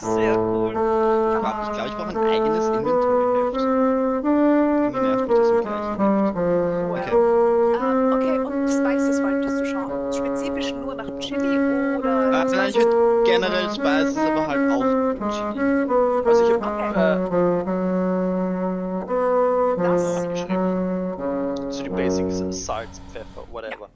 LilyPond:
\new Staff \with { instrumentName = "bassoon" } { \time 4/4 \tempo 4 = 85 a,4 a4 gis4 a4 | b4 c'4 d'4 c'8 ais8 | gis8 g8 f4 ais4 c'4 | cis'2 cis2 |
cis'4 c'4 ais4 gis8 cis'8 | dis'8 cis'8 c'8 gis8 cis'8 b8 ais8 gis8 | fis8 f8 fis2 b4 | f4 fis4 cis4 fis,4 | }